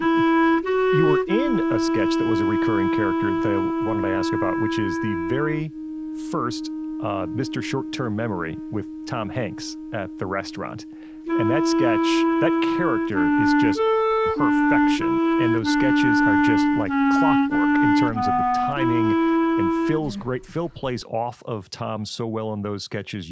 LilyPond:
\new Staff \with { instrumentName = "clarinet" } { \time 4/4 \tempo 4 = 96 e'4 fis'4 e'2~ | e'1~ | e'4 dis'2.~ | dis'1~ |
dis'2 e'2~ | e'4 d'4 a'4 d'4 | e'4 d'2 cis'4 | d'4 b4 e'2 | }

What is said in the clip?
You were in a sketch that was a recurring character that I wanted to ask about, which is the very first uh, Mr. Short Term Memory with Tom Hanks at the restaurant. And that sketch, that character is just perfection. And those sketches are just like clockwork in terms of the timing. And Phil's great. Phil plays off of Tom so well in those sketches.